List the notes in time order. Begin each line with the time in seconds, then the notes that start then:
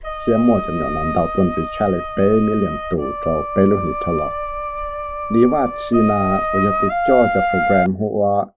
0.03 D#5
2.96 D5
5.92 D#5
6.89 F5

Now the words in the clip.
เทียมมั่วจะยาวนอนดาวต้นสิชาลีไปมิเลียนตัวเราไปลุหลิทลอดีว่าชีนาวยตุจอจะโปรแกรมหัว